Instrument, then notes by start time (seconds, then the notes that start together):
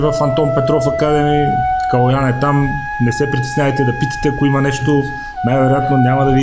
flute
0.00 E5
1.05 F#5
2.13 G#5
5.34 F#5